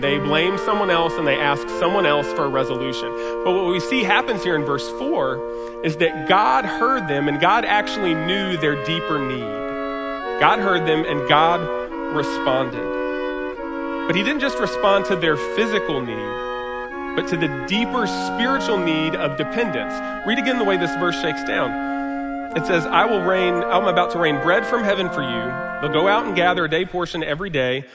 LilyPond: <<
  \new Staff \with { instrumentName = "flute" } { \time 4/4 \tempo 4 = 72 d''2 c''4 d''4~ | d''2.~ d''16 g''8.~ | g''4~ g''16 dis''2 e''8.~ | e''16 fis''4 d''4 cis''4 b'8.~ |
b'16 cis''4 dis''4 cis''4 gis''8.~ | gis''4~ gis''16 fis''4 dis''4.~ dis''16~ | dis''16 f''2.~ f''16 dis''8 | d''4 c''2 ais'4 | }
  \new Staff \with { instrumentName = "oboe" } { \time 4/4 ais'2 c''4 ais'4~ | ais'1~ | ais'4~ ais'16 gis'4 c''4 cis''8.~ | cis''4~ cis''16 b'4 ais'4 b'8.~ |
b'16 ais'4 b'4 cis''4 dis''8.~ | dis''16 cis''8 gis'8 ais'2 gis'8.~ | gis'2. f'4~ | f'4 g'4 f'2 | }
  \new Staff \with { instrumentName = "clarinet" } { \time 4/4 g'4 f'2.~ | f'2.~ f'16 dis'8.~ | dis'2~ dis'16 gis'4.~ gis'16~ | gis'16 fis'2 e'4 fis'8.~ |
fis'16 e'4 fis'2~ fis'8.~ | fis'16 f'4 cis'2 c'8.~ | c'16 cis'2~ cis'8. c'4 | ais4. a16 g16 a4 d'4 | }
  \new Staff \with { instrumentName = "bassoon" } { \time 4/4 g8 a8 ais4 a4 ais4~ | ais2.~ ais16 dis'8.~ | dis'4~ dis'16 c'4 gis4 cis'8.~ | cis'16 ais4 b4 cis'4 d'8.~ |
d'16 cis'4 b4 ais4 b8.~ | b16 cis'4 fis2 gis8.~ | gis16 cis4.~ cis16 cis'4 a4 | ais4 dis4 f4 ais,4 | }
>>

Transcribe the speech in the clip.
They blame someone else and they ask someone else for a resolution. But what we see happens here in verse 4 is that God heard them and God actually knew their deeper need. God heard them and God responded. But he didn't just respond to their physical need, but to the deeper spiritual need of dependence. Read again the way this verse shakes down. It says, I will rain, I'm about to rain bread from heaven for you. They'll go out and gather a day portion every day.